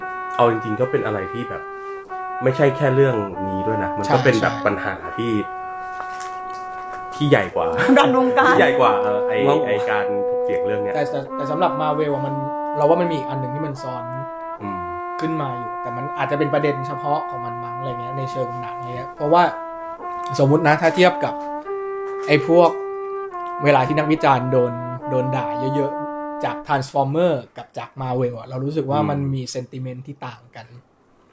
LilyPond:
\new Staff \with { instrumentName = "trombone" } { \time 4/4 \tempo 4 = 72 fis'4 g'4. fis'8 e'4 | d'4 cis'4 fis'2~ | fis'4 b2.~ | b4. c'4 d'4.~ |
d'8 e'4 f'2~ f'8~ | f'2. e'4 | f'8 e'8 d'4 g'2 | f'4 e'4 d'2 | }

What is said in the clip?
เอาจริง ๆ ก็เป็นอะไรที่แบบไม่ใช่แค่เรื่องนี้ด้วยนะ มันก็ใช่เป็นแบบใช่ปัญหาที่ที่ใหญ่กว่าดันวงการที่ใหญ่กว่าเออไอว้าวไอการถกเถียงเรื่องเนี้ยแต่แต่แต่สำหรับมาเวลมันเราว่ามันมีอีกอันหนึ่งที่มันซ้อนอืมขึ้นมาอยู่ แต่มันอาจจะเป็นประเด็นเฉพาะของมันมั้งอะไรเงี้ยในเชิงหนังอะไรเงี้ยเพราะว่าสมมุตินะถ้าเทียบกับไอ้พวกเวลาที่นักวิจารณ์โดน โดนด่าเยอะๆ จาก Transformer กับจาก Marvel อะเรารู้สึกว่าอืมมันมีเซนติเมนต์ที่ต่างกัน